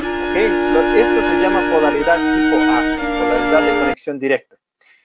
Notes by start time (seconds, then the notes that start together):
0.00 D4 F4 A#4 G#5
1.99 D#4 F#5
2.97 A#3 D4 F5
3.46 G#4